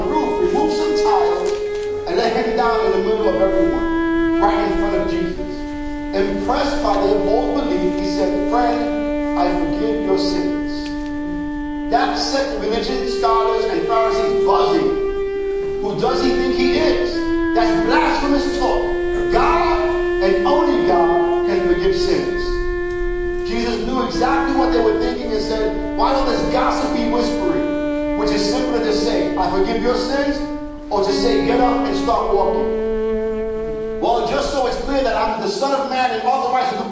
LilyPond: \new Staff \with { instrumentName = "viola" } { \time 4/4 \tempo 4 = 56 gis'2 a'4 e'4~ | e'4 d'2.~ | d'1 | g'2. f'4 |
e'4 f'2.~ | f'2~ f'8 e'4 d'8~ | d'1~ | d'4 cis'4 a2 | }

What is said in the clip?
the roof, removed some tiles, and let him down in the middle of everyone, right in front of Jesus. Impressed by their bold belief, he said, Friend, I forgive your sins. That set the religion scholars and Pharisees buzzing. Who does he think he is? That's blasphemous talk. God and only God can forgive sins. Jesus knew exactly what they were thinking and said, Why all this gossipy whispering? Which is simpler to say, I forgive your sins, or to say, Get up and start walking. Well, just so it's clear that I'm the Son of Man and authorized to do